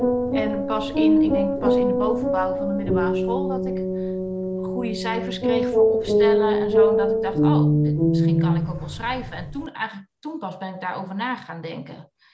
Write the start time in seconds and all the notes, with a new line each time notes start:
0.00 B3
0.31 C#4
0.95 D#4
1.29 C#4
1.62 B3
2.21 C#4
2.88 F#3
5.42 B3
5.72 A3
6.08 G#3
6.71 A3
7.34 D3
7.97 E3